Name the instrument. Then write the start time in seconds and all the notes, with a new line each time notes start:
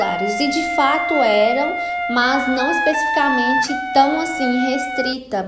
trumpet
0.00 F5
2.21 F#5
2.58 G#5
2.93 A5
3.67 F#5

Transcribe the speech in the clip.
áreas. E de fato eram, mas não especificamente tão assim restrita.